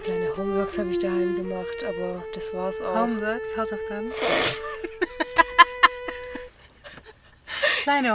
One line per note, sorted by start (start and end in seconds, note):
0.00 0.35 A4
0.35 0.71 G4
0.72 1.44 F4
1.44 2.16 A#4
2.16 5.05 A4
5.05 6.49 B4